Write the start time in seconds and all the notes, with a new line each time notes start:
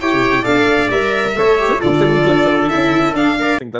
0.00 E4 G4 C#5 G5
0.41 D4 A4 D5 F5
0.90 G3 A#4 E5
1.34 A3 A4 C#5
1.58 G4
1.78 D3 F4 A4 D5
2.25 D4
2.68 C#4 E4 E5
3.13 D4 F5
3.38 A#4 D5